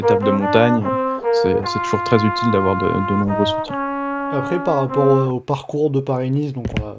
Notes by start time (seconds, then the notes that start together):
0.01 A#3
0.20 C4
0.40 D4
0.83 C4
1.22 A#3
1.63 F4
3.28 D#4
3.67 C#4
4.88 C4